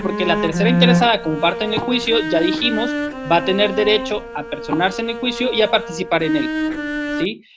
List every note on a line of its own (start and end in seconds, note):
0.00 0.52 G#3
0.53 1.03 F3
1.03 2.07 A#3
2.07 2.59 D#4
2.60 3.11 D4
3.11 4.14 C4
4.14 6.20 A#3
6.20 6.72 D#4
6.74 7.26 D4